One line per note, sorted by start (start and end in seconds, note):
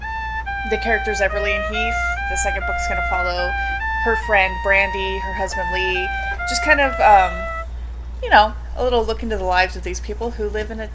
0.00 0.43 A5
0.45 1.29 G5
1.29 1.72 D#5
1.73 2.16 F5
2.16 2.59 G5
2.60 3.35 F5
3.36 3.79 G5
3.79 4.21 A5
4.21 5.51 A#5
5.51 5.93 A5
5.93 6.36 G5
6.37 6.81 F5
6.82 7.68 E5